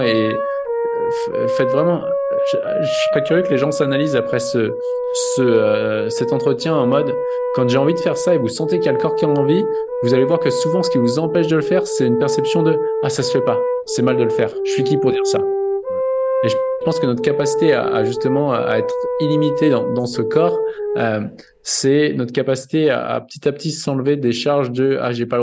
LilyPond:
\new Staff \with { instrumentName = "horn" } { \time 4/4 \tempo 4 = 91 cis''4 ais'4 c''4 cis''4 | dis''4 cis''2 b'4~ | b'4 ais'4 b'2~ | b'4 a'2 b'4~ |
b'4 a'8 gis'8 a'2 | b'4 a'4 g'2 | c''4. b'8 a'4 g'8 a'8 | b'2~ b'8 a'4 gis'8 | }